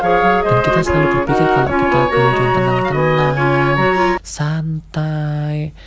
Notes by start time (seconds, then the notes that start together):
0.00 F3 G#4 C#5 F5
0.22 F#3
0.42 G#3 C5 D#5
0.66 F#4
0.83 C#3 F4 G#4 C#5
1.26 D#4 F#4 A#4 F#5
1.65 C#4 F4 C#5 G#5
1.88 B3
2.08 A#3 F#4 A#5
2.30 G#3
2.53 F#3
2.70 D#5
2.84 F5
2.91 B3 D#5 G#5
3.36 C#4 F4 C#5
3.76 F#3 F#4 A#5
3.96 F4